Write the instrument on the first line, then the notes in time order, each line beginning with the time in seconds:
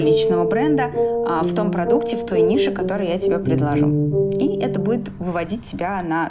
tuba
0.00 A3
0.94 A#3
1.39 F3
1.85 A#3
2.32 A3
2.53 G3
2.78 F#3
3.20 G3
3.45 C3
3.71 D3
4.11 G3